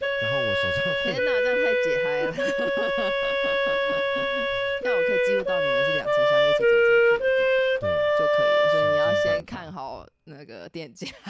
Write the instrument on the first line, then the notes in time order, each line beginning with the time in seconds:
clarinet
0.01 C#5
1.16 B4
2.37 C#5
4.82 B4
5.45 C#5
6.04 D5
6.59 A#4
7.19 C5
7.81 D5